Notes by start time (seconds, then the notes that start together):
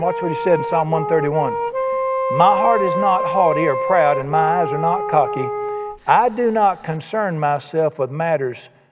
0.00 A#4
0.87 G#4
1.30 A#4
1.71 C5
4.28 G#4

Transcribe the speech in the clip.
Watch what he said in Psalm 131. My heart is not haughty or proud, and my eyes are not cocky. I do not concern myself with matters